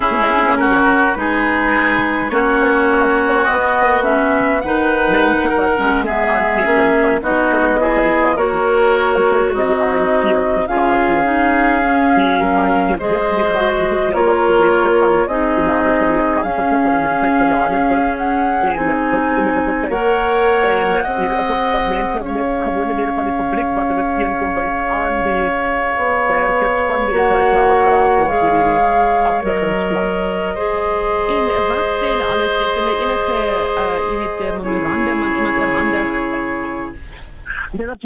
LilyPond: <<
  \new Staff \with { instrumentName = "flute" } { \time 4/4 \tempo 4 = 52 gis'8 ais'8 b'4 cis''4 dis''8 e''8 | fis''4~ fis''16 e''4 dis''4 cis''8.~ | cis''16 dis''4 f''2 dis''8.~ | dis''16 cis''4 dis''4 f''4. fis''16~ |
fis''16 gis''4 fis''2 f''8.~ | f''2.~ f''8 fis''8~ | fis''8 f''4 dis''2~ dis''8~ | dis''2 cis''2 | }
  \new Staff \with { instrumentName = "oboe" } { \time 4/4 e'8 fis'8 gis'4 fis'2 | b'8. ais'8 gis'4 fis'8 gis'8 ais'8.~ | ais'16 dis'4 gis'4. ais'8 c''8.~ | c''16 ais'4 gis'2~ gis'8.~ |
gis'4~ gis'16 cis''4 dis''4 cis''8.~ | cis''1~ | cis''2~ cis''8 c''4.~ | c''2 gis'2 | }
  \new Staff \with { instrumentName = "clarinet" } { \time 4/4 cis'4 dis'4 cis'4 b8 cis'8 | dis'4 cis'16 b8 cis'8 dis'8 e'8 fis'8.~ | fis'4~ fis'16 f'8 dis'8 cis'4 gis'8 fis'16~ | fis'16 f'4 dis'4 cis'4.~ cis'16~ |
cis'16 dis'4 ais'4 gis'4.~ gis'16~ | gis'2.~ gis'8 fis'8~ | fis'8 gis'4 ais'4 gis'4.~ | gis'2 e'2 | }
  \new Staff \with { instrumentName = "bassoon" } { \time 4/4 cis'4 gis4 ais4 b4 | dis4 gis8. ais8 b4 ais8.~ | ais16 c'4 cis'4. fis8 gis8.~ | gis16 ais4 c'4 cis'4.~ cis'16~ |
cis'16 c'4 ais4 c'4 cis'8.~ | cis'2~ cis'8 b4 ais8~ | ais8 gis4 fis4 gis4.~ | gis2 cis2 | }
>>